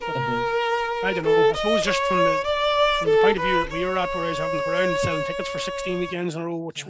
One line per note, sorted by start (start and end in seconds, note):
0.00 1.23 A#4
1.24 1.53 A4
1.53 1.84 D#5
1.85 2.44 C#5
2.44 3.05 D5
3.05 3.35 A4
3.36 3.67 B4
3.70 6.14 C#5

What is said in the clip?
But Uh-huh. I don't know. I suppose just from the from the point of view that we were at, where I was having the ground selling tickets for 16 weekends in a row, which Yeah.